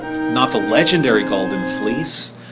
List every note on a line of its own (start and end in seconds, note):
0.00 2.07 D#4
0.00 1.03 D#4
0.00 1.04 A#4
0.00 1.05 G5
1.03 2.07 C4
1.03 2.09 C5
1.03 2.08 G#5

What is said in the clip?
not the legendary golden fleece,